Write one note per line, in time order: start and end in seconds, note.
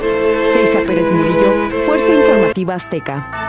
0.00 0.85 A3
0.00 2.52 E4
0.00 0.85 A4
0.00 0.85 C5
0.85 1.70 G#3
0.85 1.71 B4
0.85 1.70 B4
1.70 2.52 A3
1.70 2.52 A4
1.70 2.52 C5